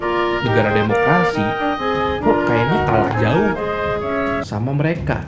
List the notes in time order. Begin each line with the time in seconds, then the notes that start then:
0.00 A#3 F4 A#4 D5
0.44 D#4 G4 G5
0.63 G#4
0.69 C5
0.87 A#3 A#4 D5 F5
1.32 D#4 D#5 G5
1.59 D4
1.77 C4 G#4 G#5
2.19 D4 F4 A#4 A#5
2.47 G#5
2.66 D#4 F#4 F#5
2.86 C#4 F4
3.11 C4 D#4 G#4 G#5
3.33 A#3 A#4
3.54 G#3 G#4 C5 D#5
4.00 C#4 C#5 E5